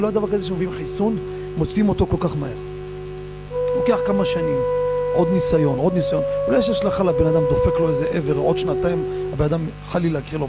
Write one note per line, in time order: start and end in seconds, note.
0.00 3.50 F#4
3.50 5.85 B4
5.87 7.04 C#5
7.04 8.19 B4
8.19 9.37 F#4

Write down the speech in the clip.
לא היה דבר כזה שמביאים חיסון, מוצאים אותו כל כך מהר. לוקח כמה שנים, עוד ניסיון, עוד ניסיון. אולי יש השלכה לבן אדם, דופק לו איזה עבר, עוד שנתיים הבן אדם חלילה יקרה לו